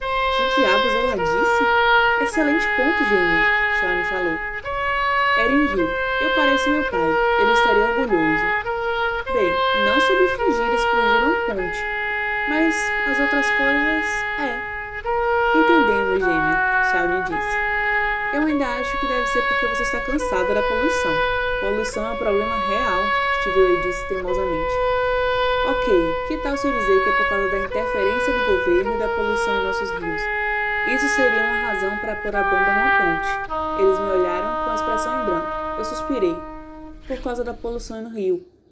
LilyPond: \new Staff \with { instrumentName = "oboe" } { \time 4/4 \tempo 4 = 52 c''4 ais'4 gis'2 | cis''4 c''4 ais'4 gis'8 ais'8 | c''4 ais'4 gis'2~ | gis'4 ais'4 fis'4 gis'4 |
cis''4. b'4. cis''4~ | cis''4 b'2 cis''4 | b'4 ais'4 gis'2 | g'4 dis'2. | }